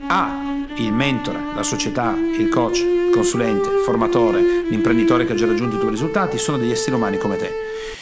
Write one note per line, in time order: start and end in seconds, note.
0.00 0.66 C#4
0.69 2.00 D4
2.02 2.67 E4
2.67 3.32 F4
3.32 3.98 G4
3.98 4.64 F4
4.64 5.30 E4
5.32 5.62 F4
5.62 5.95 G4
5.97 7.95 A4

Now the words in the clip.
ha il mentore, la società, il coach, il consulente, il formatore, l'imprenditore che ha già raggiunto i tuoi risultati, sono degli esseri umani come te.